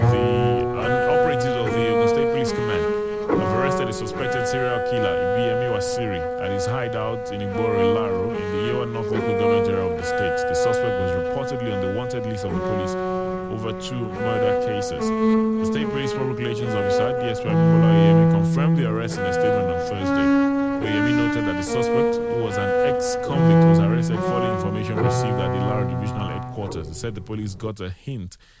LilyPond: \new Staff \with { instrumentName = "double bass" } { \time 4/4 \tempo 4 = 72 b,4 b4 ais4 gis4 | fis4 b2.~ | b4 ais4 gis4 ais4 | b2. fis4~ |
fis4 b4 a4 gis4 | b4 e2 b4 | cis'4 d'4 ais4 b4 | e4 fis4 b,2 | }